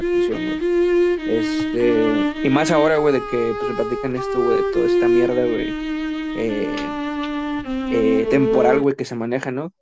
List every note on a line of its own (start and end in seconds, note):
0.00 0.29 F4
0.33 0.60 D#4
0.60 1.17 F4
1.17 1.76 D#4
1.80 2.34 D4
2.34 2.93 D#4
2.95 4.13 G#4
4.16 4.73 G4
4.73 5.29 F4
5.29 6.47 D#4
6.48 7.64 D4
7.64 8.23 C4
8.23 8.82 A3